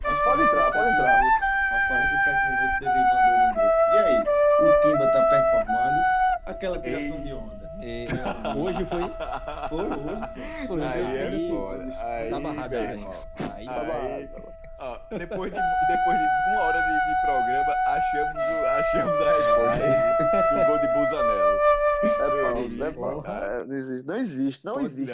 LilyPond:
\new Staff \with { instrumentName = "flute" } { \time 4/4 \tempo 4 = 85 d''4 fis''8 g''16 a''16 g''2 | fis''4 e''4 d''4 e''4 | fis''4 e''2.~ | e''1~ |
e''1~ | e''2 fis''2~ | fis''2 e''4 d''4 | e''2 d''2 | }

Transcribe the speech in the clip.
Aos pode entrar, pode entrar. Minutos, aos 47 é. minutos ele mandou num grupo. E aí, o Timba tá performando aquela criação Ei. de onda. Ei, hoje foi. Foi hoje, pô. Aí é foda. Aí, tá barrado, aí, aí, aí, ó, depois, de, depois de uma hora de, de programa, achamos, o, achamos a resposta é. do gol de Busanello. É pausa, é pausa. É, não existe, não existe.